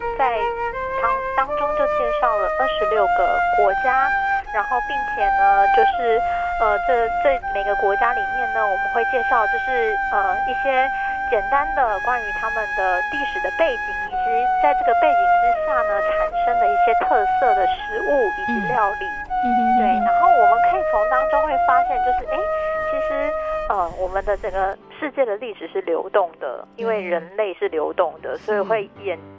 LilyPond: \new Staff \with { instrumentName = "flute" } { \time 4/4 \tempo 4 = 81 ais'4 c''4 d''4 dis''4 | f''4 g''4 gis''4 g''4 | f''2 g''2~ | g''1 |
gis''2. fis''4 | f''4 dis''4 f''4 fis''4 | gis''2 fis''4 f''4 | dis''4 f''8 fis''8 dis''2 | }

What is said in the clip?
在当当中就介绍了二十六个国家。然后并且呢，就是呃，这这每个国家里面呢，我们会介绍就是呃一些简单的关于他们的历史的背景，以及在这个背景之下呢产生的一些特色的食物以及料理。嗯哼，对，然后我们可以从当中会发现，就是哎，其实呃，我们的整个世界的历史是流动的，因为人类是流动的，所以会演。